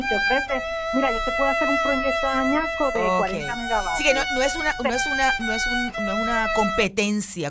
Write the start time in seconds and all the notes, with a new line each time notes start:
0.00 G5
0.48 E5
3.39 F#5
4.92 G5
5.40 F#5
5.93 E5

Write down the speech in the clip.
y te ofrece, mira, yo te puedo hacer un proyecto de añasco de 40 megavatios. Sí, que no, no es una, no es una, no es un, no es una competencia